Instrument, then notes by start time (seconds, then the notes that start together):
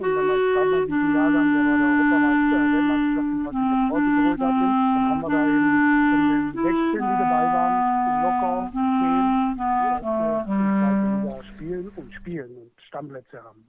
clarinet
0.00 F#4
0.88 D4
3.50 C4
3.91 D4
4.36 C4
5.26 D4
6.53 E4
6.97 B3
8.72 C4
9.55 B3
10.01 A3
10.44 G3